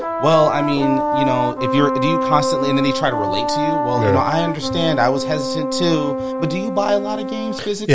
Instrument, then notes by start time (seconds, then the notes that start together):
trombone
0.00 E4
0.79 D4
1.55 C4
3.07 D4
4.58 C4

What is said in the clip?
Well, I mean, you know, if you're, do you constantly, and then they try to relate to you? Well, Yeah. you know, I understand. I was hesitant too, but do you buy a lot of games physically?